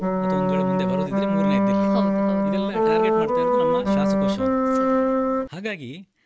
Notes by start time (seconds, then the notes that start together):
0.00 F#3
1.09 G3
2.73 A3
3.26 B3
3.84 G3
4.36 C4